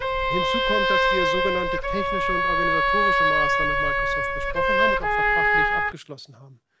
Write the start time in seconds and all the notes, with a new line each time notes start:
0.00 C5
1.82 C#5
4.54 C5
5.01 G#4